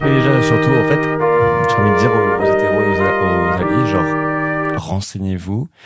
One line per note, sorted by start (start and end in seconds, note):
0.00 1.19 D#3
0.00 1.20 G4
0.00 4.79 A#4
0.00 1.19 D#5
1.19 1.79 A#3
1.19 2.39 F4
1.19 2.39 D5
1.79 2.39 G#3
2.39 3.60 G3
2.39 2.99 D#4
2.39 3.59 D#5
2.99 3.59 F4
3.59 4.79 D#3
3.59 4.79 G4
3.59 4.79 D5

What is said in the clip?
Mais déjà, surtout, en fait, j'ai envie de dire aux, aux hétéros et aux, aux alliés, genre, renseignez-vous.